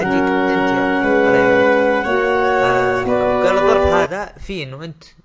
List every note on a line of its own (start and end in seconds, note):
0.00 1.02 F#3
0.00 2.05 C#4
0.00 1.03 A#4
0.00 3.05 F#5
1.02 2.04 G#3
1.02 2.04 B4
2.04 3.05 A#3
2.04 3.57 F#4
2.04 3.06 C#5
3.05 4.06 B3
3.05 4.06 B4
3.05 4.06 D5
3.57 4.06 G4